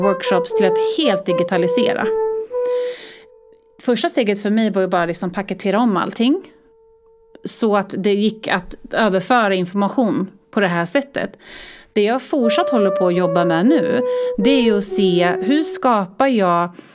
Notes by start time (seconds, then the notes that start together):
0.00 C5
0.23 B4
0.50 A4
1.01 D5
1.26 C5
1.52 B4
2.00 A4
2.50 B4
2.99 A4
12.41 D5
13.12 C#5
13.65 B4
14.39 A#4
14.87 F#4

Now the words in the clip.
workshops till att helt digitalisera. Första steget för mig var ju bara liksom paketera om allting så att det gick att överföra information på det här sättet. Det jag fortsatt håller på att jobba med nu det är ju att se hur skapar jag